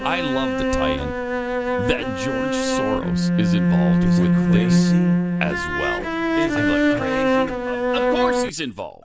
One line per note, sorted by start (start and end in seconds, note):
0.00 0.98 C4
0.98 1.98 B3
2.01 3.01 C4
3.01 5.50 F3
5.50 6.00 F4
6.03 6.48 E4
6.48 6.98 D4
6.98 7.48 C4
7.49 8.49 B3